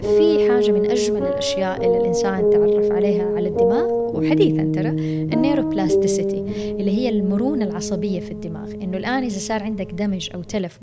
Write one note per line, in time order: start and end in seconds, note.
0.02 1.18 G#3
1.18 1.77 C#4
1.78 2.36 A#3
2.36 3.53 G#3
3.55 4.12 A#3
4.12 5.30 D#3
5.31 5.87 D#4
5.87 6.46 G3
6.46 10.57 G#3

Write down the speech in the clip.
في حاجة من أجمل الأشياء اللي الإنسان تعرف عليها على الدماغ وحديثا ترى النيروبلاستيسيتي اللي هي المرونة العصبية في الدماغ. إنه الآن إذا صار عندك دمج أو تلف